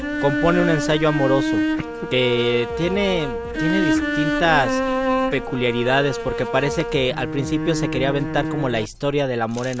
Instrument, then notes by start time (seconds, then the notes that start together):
cello
0.00 D4
0.92 D#4
1.78 A#3
3.55 D#4
3.99 D4
4.45 C4
5.32 A#3
7.10 D#3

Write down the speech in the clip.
compone un ensayo amoroso que tiene, tiene distintas peculiaridades porque parece que al principio se quería aventar como la historia del amor en